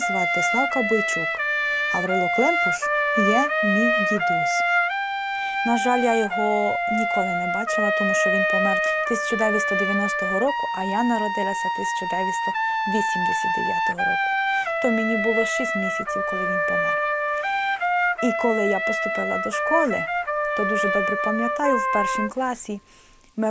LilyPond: \new Staff \with { instrumentName = "trumpet" } { \time 4/4 \tempo 4 = 86 f''4 e''4 d''4 f''4 | d''4 dis''4 f''4 g''4~ | g''4 f''2 dis''4~ | dis''4 d''2 ais''4~ |
ais''2 a''2 | g''4 e''2 d''4~ | d''4 g''8 f''8 e''2 | d''8 e''16 f''16 d''2 c''4 | }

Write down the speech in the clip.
звати Славка Бойчук. Гаврило Климпуш є мій дідусь. На жаль, я його ніколи не бачила, тому що він помер 1990 року, а я народилася 1989 року. То мені було 6 місяців, коли він помер. І коли я поступила до школи, то дуже добре пам'ятаю, в першому класі ми